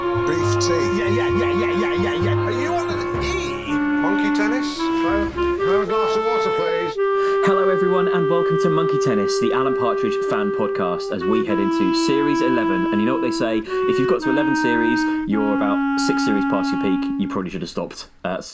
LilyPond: \new Staff \with { instrumentName = "clarinet" } { \time 4/4 \tempo 4 = 110 f'1~ | f'2~ f'8. d'4~ d'16~ | d'8. e'4 f'8 g'8 a'4~ a'16~ | a'8. g'2.~ g'16~ |
g'1~ | g'8 fis'8 e'2.~ | e'4 fis'4 dis'2 | cis'1 | }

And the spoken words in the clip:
beef tea. Yeah, yeah, yeah, yeah, yeah, yeah, yeah. Are you on an E? Monkey tennis? Can I have a glass of water, please? Hello, everyone, and welcome to Monkey Tennis, the Alan Partridge fan podcast, as we head into Series 11. And you know what they say if you've got to 11 series, you're about six series past your peak. You probably should have stopped. Uh, it's